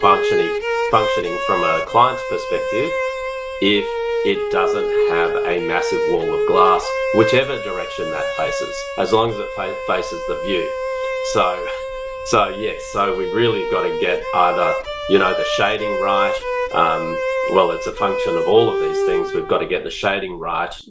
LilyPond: \new Staff \with { instrumentName = "violin" } { \time 4/4 \tempo 4 = 97 gis'4 ais'8 c''8 cis''4 c''4~ | c''2 ais'4 gis'4~ | gis'4 ais'4 gis'4 c''4 | cis''2. c''4~ |
c''1~ | c''4 ais'2 c''4 | d''4. c''4 b'8 c''4~ | c''4 b'4 g'2 | }